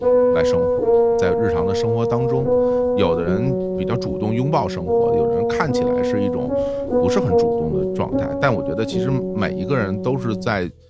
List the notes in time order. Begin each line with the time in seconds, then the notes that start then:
0.01 B3
0.81 A#3
2.44 B3
3.25 F#3
4.86 A#3
5.68 B3
6.48 C#4
6.90 B3
7.29 A#3
7.70 F#3
8.12 C#4
8.92 F#3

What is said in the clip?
来生活，在日常的生活当中，有的人比较主动拥抱生活，有的人看起来是一种不是很主动的状态，但我觉得其实每一个人都是在